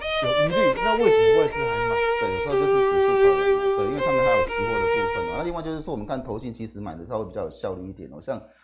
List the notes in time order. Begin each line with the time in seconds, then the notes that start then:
0.00 D#5
0.24 D5
0.50 C5
0.76 A#4
0.99 A4
1.51 A#4
2.49 G4
3.97 C5
4.47 A#4